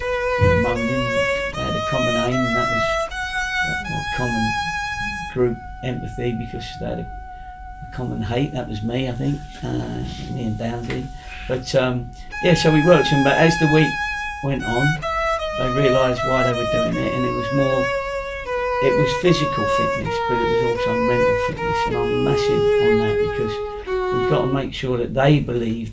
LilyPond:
\new Staff \with { instrumentName = "violin" } { \time 4/4 \tempo 4 = 78 b'4 cis''4 dis''4 e''4 | fis''4 gis''2 fis''4~ | fis''1~ | fis''1 |
gis''2. fis''8 e''8 | dis''4 e''8 dis''8 cis''2 | b'4 cis''4 ais'4 b'4 | ais'8 gis'2~ gis'8 fis'4 | }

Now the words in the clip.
you know, moaning, and they had a common aim, and that was or common group empathy because they had a, a Common Hate. That was me, I think, uh, me and Downsy. But um, yeah, so we worked them. But as the week went on, they realised why they were doing it, and it was more. It was physical fitness, but it was also mental fitness, and I'm massive on that because we've got to make sure that they believe